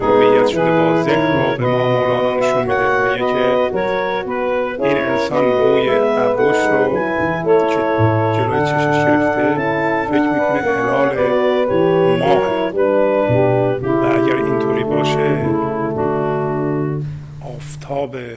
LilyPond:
<<
  \new Staff \with { instrumentName = "clarinet" } { \time 4/4 \tempo 4 = 113 gis'4 b'4 cis''4 dis''4~ | dis''8 e''8 fis''4 dis''4 cis''4 | b'4 cis''4 dis''4 e''4 | fis''4 gis''4 cis''2 |
fis''2 a''4 fis''4~ | fis''4 d''4 cis''2 | b'2 g'2 | fis'4 e'4 fis'2 | }
  \new Staff \with { instrumentName = "saxophone" } { \time 4/4 dis'4 gis'4 ais'4 b'4~ | b'4 cis''4 b'4 ais'4 | b'4 gis'8 ais'8 b'2~ | b'2 a'2~ |
a'2.~ a'8 b'8 | cis''4 b'2 ais'4 | b'4 g'4 e'2 | d'4 e'4 d'2 | }
  \new Staff \with { instrumentName = "horn" } { \time 4/4 b4 e'2 fis'4~ | fis'1~ | fis'4 e'4 fis'4 b4 | dis'4 e'2. |
d'2 e'4 d'4 | cis'4 fis'4 g'4 fis'8 e'8 | d'2 e'4 a4~ | a1 | }
  \new Staff \with { instrumentName = "tuba" } { \time 4/4 gis4 e4 dis8 cis8 b,4 | b4 ais4 b4 fis4 | b4 cis'4 b8 a8 gis4 | a8 gis8 fis8 e8 a4 a,4 |
d4 d'4 cis'4 d'4 | ais4 b4 e4 fis4 | g4 b,4 cis2 | d4 cis4 d2 | }
>>